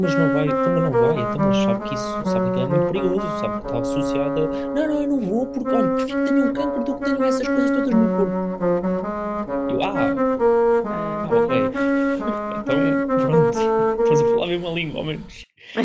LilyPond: \new Staff \with { instrumentName = "bassoon" } { \time 4/4 \tempo 4 = 133 cis'4 c'4 ais8 gis8 g4 | gis4 fis4 f8 cis8 gis4 | cis1~ | cis8 c'4 cis'4 cis4 cis'8 |
c'8 cis'4 fis4. f8 fis8 | gis4 cis4 cis'8 c'8 ais4 | gis4 ais8 c'8 cis'4 gis4 | cis'4 c'8 ais8 a4 ais4 | }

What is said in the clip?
mas não vai, então mas não vai, então mas sabe que isso, sabe que aquilo é muito perigoso, sabe que está associado a, não, não, eu não vou porque, olha, prefiro que tenham um cancro do que tenham essas coisas todas no corpo. Eu, ah, Ah, ah, ok. Então, pronto, estamos a falar a mesma língua, ao menos.